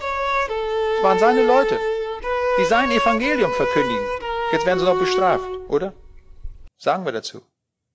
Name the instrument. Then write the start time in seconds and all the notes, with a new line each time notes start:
violin
0.00 C#5
0.48 A4
2.22 B4
2.70 C#5
3.21 B4
4.20 A#4
4.69 F#4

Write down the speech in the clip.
Es waren seine Leute, die sein Evangelium verkündigen. Jetzt werden sie noch bestraft, oder? Sagen wir dazu.